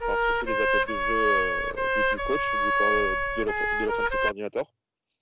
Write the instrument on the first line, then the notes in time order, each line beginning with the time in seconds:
oboe
0.00 A#4
0.46 C5
0.86 C#5
1.76 C5
2.17 C#5
3.46 G#4
3.88 A#4
4.10 C5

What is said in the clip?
par surtout les appels de jeu euh, du, du, coach, du, de l'offensive coordinator.